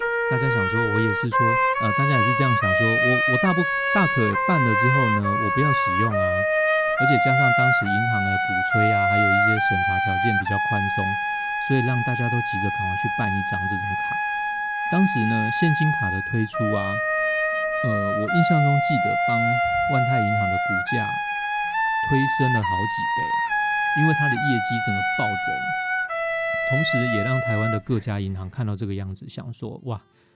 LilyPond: \new Staff \with { instrumentName = "trumpet" } { \time 4/4 \tempo 4 = 69 ais'4. c''8 cis''4 dis''4 | cis''4 c''4 cis''4 dis''4 | f''4 fis''4 f''4 g''4 | gis''1~ |
gis''2. dis''4~ | dis''4 f''2. | gis''4 a''4 ais''4 gis''4 | fis''2 e''2 | }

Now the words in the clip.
大家想说，我也是说，呃，大家也是这样想说，我我大不大可办了之后呢，我不要使用啊，而且加上当时银行的鼓吹啊，还有一些审查条件比较宽松，所以让大家都急着赶快去办一张这种卡。当时呢，现金卡的推出啊，呃，我印象中记得帮万泰银行的股价推升了好几倍，因为它的业绩整个暴增，同时也让台湾的各家银行看到这个样子，想说哇。